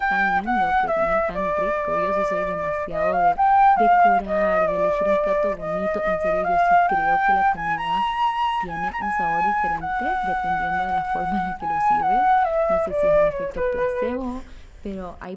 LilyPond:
\new Staff \with { instrumentName = "flute" } { \time 4/4 \tempo 4 = 135 g''4 fis''4 e''4 d''4~ | d''2~ d''8 dis''8 f''8 g''8~ | g''8 f''4 dis''4 d''4.~ | d''8 dis''2 f''4 g''8~ |
g''4 gis''8 ais''2 gis''8 | ais''16 gis''4.~ gis''16 fis''2~ | fis''2 gis''4 fis''4 | e''4 d''4 cis''8 b'4. | }